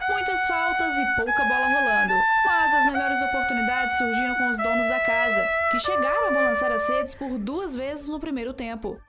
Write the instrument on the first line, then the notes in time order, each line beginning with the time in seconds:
trumpet
0.00 F#5
1.25 G#5
2.08 A5
2.93 F#5
4.58 E5
5.83 D5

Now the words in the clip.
Muitas faltas e pouca bola rolando. Mas as melhores oportunidades surgiram com os donos da casa, que chegaram a balançar as redes por duas vezes no primeiro tempo.